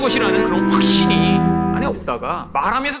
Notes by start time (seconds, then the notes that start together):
0.00 B2 A3 D#4 F#4
0.50 G3 E4
0.94 E2 B3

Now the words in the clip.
것이라는 그런 확신이 안에 없다가 말하면서